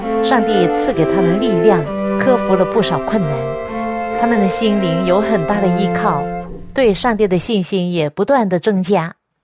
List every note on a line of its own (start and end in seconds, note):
0.00 0.45 A3
0.00 0.46 C4
0.00 0.91 A4
0.00 0.93 F5
0.45 0.91 B3
0.45 0.93 D4
0.91 1.84 C4
0.91 1.38 E4
0.91 1.37 G4
0.91 1.84 E5
1.38 1.84 F4
1.38 1.85 A4
1.84 2.77 G3
1.84 3.67 G4
1.84 2.77 B4
1.84 2.77 D5
2.77 3.20 C4
2.77 6.47 C5
2.77 3.70 E5
3.20 3.67 A#3
3.67 4.14 A3
3.67 4.60 A4
3.67 4.63 F5
4.15 4.59 A#3
4.59 5.52 C4
4.59 5.07 A#4
4.59 5.53 E5
5.08 5.54 G4
5.52 6.44 F3
5.52 6.48 A4
5.52 6.46 F5